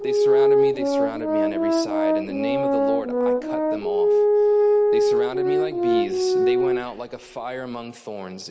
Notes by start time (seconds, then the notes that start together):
0.00 G#4
0.74 C#4
1.14 D#4
1.51 E4
1.85 D#4
2.28 C#4
3.03 B3
3.41 D#4
3.81 G#4
5.31 F#4
5.70 F4
6.07 F#4